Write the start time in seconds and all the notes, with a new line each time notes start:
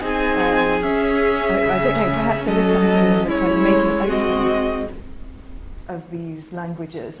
0.00 C4 D#4 G#4 G#5
0.80 C#4 E5
1.64 C#3
2.46 F#3 A4 D#5
3.25 G#3 E4 C#5
4.05 C4 F#4 D#5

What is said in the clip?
um, I, I don't know, perhaps there is something in the kind of making open of these languages.